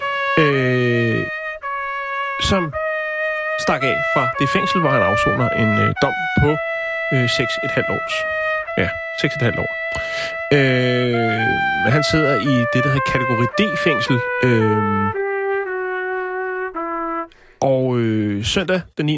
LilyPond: \new Staff \with { instrumentName = "trumpet" } { \time 4/4 \tempo 4 = 111 cis''4 dis''2 cis''4~ | cis''4 dis''2 e''4 | cis''4 d''4 e''4 fis''4 | e''2. dis''4 |
e''1~ | e''8 f''8 g''4 e''4 d''4 | c''4 d''4 b'4 a'4 | g'4 fis'2 e'4 | }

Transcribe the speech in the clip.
øh, som stak af fra det fængsel, hvor han afsoner en øh, dom på øh, 6,5 års. Ja, 6,5 år. Øh, han sidder i det, der hedder kategori D-fængsel. Øh, og øh, søndag den 9.